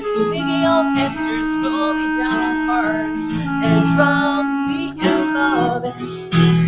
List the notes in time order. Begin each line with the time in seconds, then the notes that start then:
0.00 G#4
0.36 C#4
1.13 D#4
3.41 C#4
4.95 D#4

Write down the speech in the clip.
So make your hamsters pull me down hard and drown me in love.